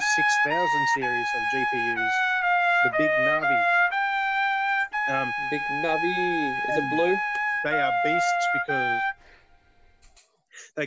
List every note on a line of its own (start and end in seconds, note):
0.00 0.49 G#5
0.49 0.98 A#5
1.00 1.96 G#5
1.96 2.42 F#5
2.42 2.91 F5
2.92 3.41 D#5
3.41 3.90 F5
3.90 4.88 G5
4.92 7.70 G#5
7.70 8.67 F5
8.67 9.16 G5